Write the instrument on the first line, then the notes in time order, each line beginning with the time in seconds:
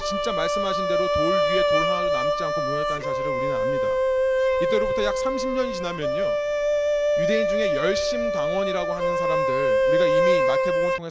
violin
0.00 D5
3.01 C5
6.00 D5
8.99 C5